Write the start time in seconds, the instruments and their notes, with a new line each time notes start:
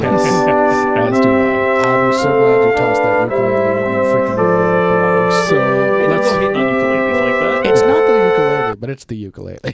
0.00 tuba B3, trombone D4, horn G4, trumpet D5
1.09 tuba C4, trombone C4, trumpet E5
2.17 tuba A3, horn A4, trumpet F5
2.73 trombone D4, horn B4
3.27 tuba G3, trombone E4, horn C5, trumpet E5
3.84 trombone C4
4.36 tuba F3, trombone A4, trumpet D5
5.45 tuba G3, trombone G4, horn B4
6.54 tuba C4, horn C5, trumpet E5
7.09 tuba B3
7.62 tuba A3, trombone A4, trumpet F#5